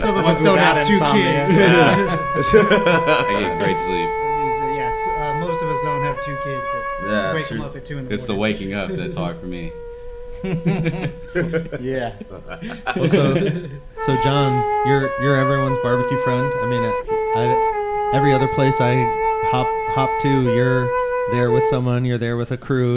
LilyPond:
\new Staff \with { instrumentName = "flute" } { \time 4/4 \tempo 4 = 88 a'2~ a'8 b'8 cis''4 | b'4 a'2. | b'4 cis''2 b'4~ | b'1~ |
b'1~ | b'8 a'8 gis'4 cis''4 b'4~ | b'4 a'4 gis'4 a'4~ | a'2 b'4. a'8 | }